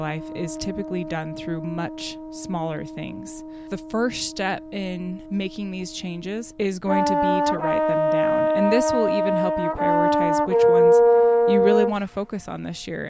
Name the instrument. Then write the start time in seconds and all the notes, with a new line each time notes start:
trombone
0.00 D#4
6.86 D4
7.59 D#4
9.77 D4
10.48 A#3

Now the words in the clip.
life is typically done through much smaller things. The first step in making these changes is going to be to write them down. And this will even help you prioritize which ones you really want to focus on this year